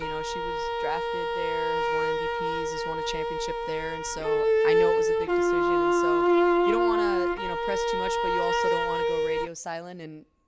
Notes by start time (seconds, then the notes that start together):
0.00 A#4
4.23 A4
5.27 F4
7.36 A#4